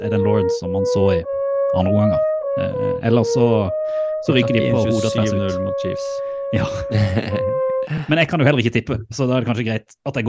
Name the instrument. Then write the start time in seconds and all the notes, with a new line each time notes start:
horn
0.00 A#4
0.62 B4
1.22 C#5
1.82 D#5
2.42 C#5
2.70 B4
3.04 A#4
3.64 D#5
4.25 C#5
7.27 C5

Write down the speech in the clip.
er den Lawrence som man så i andre omganger. Eh, ellers så, så ryker de på hodet og tvers ut. 7-0 mot Chiefs. Ja. Men jeg kan jo heller ikke tippe, så da er det kanskje greit at jeg